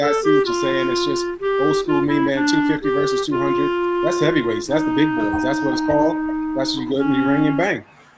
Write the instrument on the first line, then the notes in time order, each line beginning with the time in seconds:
clarinet
0.01 A4
0.23 G4
0.45 F4
1.39 G4
1.85 F4
2.06 E4
2.33 D4
2.80 G4
3.29 F4
4.65 D#4
6.95 C#4